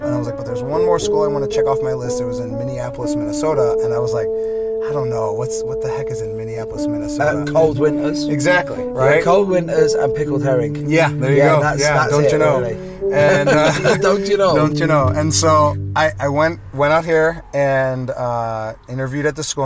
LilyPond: \new Staff \with { instrumentName = "tuba" } { \time 4/4 \tempo 4 = 120 d'8 cis'8 b8 a8 gis4 a4 | b4 cis'4 d'4 a4~ | a1~ | a4. d'4 d4 d'8~ |
d'4 cis'8 b8 a8 g8 e8 a8~ | a8 d2.~ d8 | a4 fis4 g4 d8 fis8 | g4 d4 g,2 | }